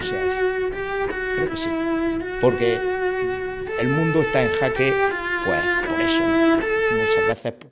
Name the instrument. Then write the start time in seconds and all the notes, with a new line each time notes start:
cello
0.00 F#4
0.72 G4
1.10 F#4
1.47 E4
2.20 F#4
3.67 A4
4.75 G4
5.11 F4
5.85 E4
6.61 A4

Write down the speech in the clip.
sea esa. ¿eh? Creo que sí. Porque mm, el mundo está en jaque, pues por eso, ¿no? Muchas veces